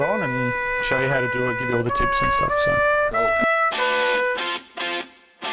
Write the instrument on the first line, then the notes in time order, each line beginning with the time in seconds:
trumpet
0.00 B4
1.88 C#5
2.48 D5
3.12 E5
3.77 B4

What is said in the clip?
on and show you how to do it, give you all the tips and stuff. So. Cool.